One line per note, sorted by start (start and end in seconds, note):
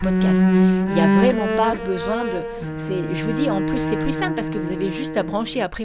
0.01 0.87 F#3
0.87 1.30 G3
1.31 1.74 A3
1.75 2.61 A#3
2.61 5.65 D#3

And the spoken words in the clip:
podcast. Il n'y a vraiment pas besoin de... Je vous dis, en plus, c'est plus simple parce que vous avez juste à brancher après